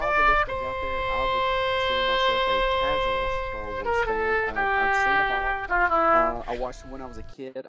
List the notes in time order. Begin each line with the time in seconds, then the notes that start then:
0.00 D5
0.47 C5
3.84 A#4
4.06 A4
4.55 G4
5.68 F4
5.89 E4